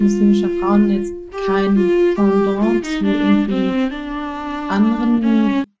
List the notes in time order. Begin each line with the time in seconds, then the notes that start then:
0.00 F4
1.32 G4
1.75 F4
2.15 G4
2.61 F4
2.82 D#4
3.03 D4
3.50 C4
3.90 D4
5.22 C#4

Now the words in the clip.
muslimischer Frauen jetzt kein Pendant zu irgendwie anderen